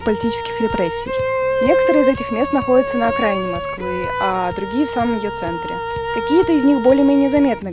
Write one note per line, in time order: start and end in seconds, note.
0.00 1.06 A#4
1.06 2.15 C5
2.15 3.78 C#5
3.80 4.33 B4
4.33 7.61 A#4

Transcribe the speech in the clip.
политических репрессий. Некоторые из этих мест находятся на окраине Москвы, а другие в самом ее центре. Какие-то из них более-менее заметны